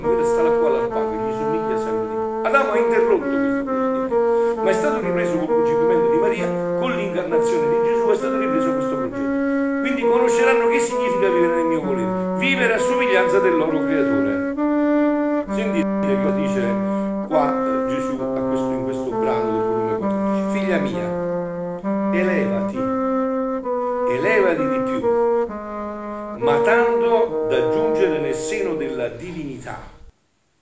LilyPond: \new Staff \with { instrumentName = "bassoon" } { \time 4/4 \tempo 4 = 66 ais4 a2 ais8 cis'8 | c'8 ais8 a8 f8 ais4 f4 | ais4 c'4 cis'4 ais4 | b4 fis4 b4 cis'4 |
d'4 g2 c'4 | c4 a4 g4 f4 | g4 c'4 b4 c'8 ais8 | gis4 ais4 dis2 | }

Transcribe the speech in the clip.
ma quella sta là qua al padre, gli somiglia sempre di più. Adamo ha interrotto questo procedimento, ma è stato ripreso col concepimento di Maria, con l'incarnazione di Gesù è stato ripreso questo progetto. Quindi conosceranno che significa vivere nel mio volere, vivere a somiglianza del loro creatore. Sentite cosa dice qua eh, Gesù questo, in questo brano del volume 14. Figlia mia, elevati, elevati di più ma tanto da giungere nel seno della divinità.